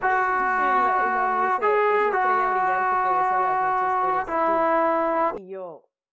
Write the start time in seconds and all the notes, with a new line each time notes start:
0.01 F#4
1.61 G#4
2.12 F#4
4.27 E4